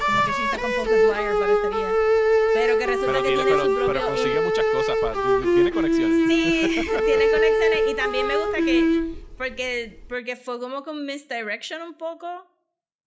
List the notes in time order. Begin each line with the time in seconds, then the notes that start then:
0.00 D5
0.26 C#5
0.57 B4
0.85 A4
1.15 G#4
1.71 A4
2.84 G4
3.99 A4
5.14 G4
5.43 F4
5.72 E4
6.86 A4
8.00 G#4
8.56 E4